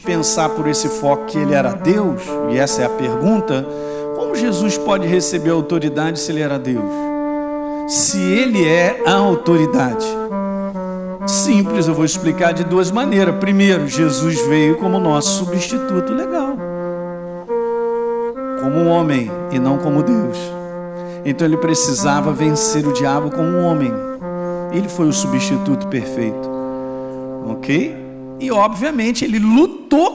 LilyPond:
\new Staff \with { instrumentName = "bassoon" } { \time 4/4 \tempo 4 = 67 a4. g8 fis8 d8 a4 | d2.~ d8 d'8~ | d'4 cis'8 b8 ais8 b8 a8 g8 | fis8 g8 e8 fis4 g4 c'8 |
ais8 a8 g16 f16 c'4 f4 ais8~ | ais8 c'4 f2~ f8 | b8 g8 a8 b8 c'4 f4 | g4 c2. | }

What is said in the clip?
pensar por esse foco que ele era Deus, e essa é a pergunta, como Jesus pode receber autoridade se ele era Deus? Se ele é a autoridade. Simples, eu vou explicar de duas maneiras. Primeiro, Jesus veio como nosso substituto legal. Como homem e não como Deus. Então ele precisava vencer o diabo como homem. Ele foi o substituto perfeito. Ok? E obviamente ele lutou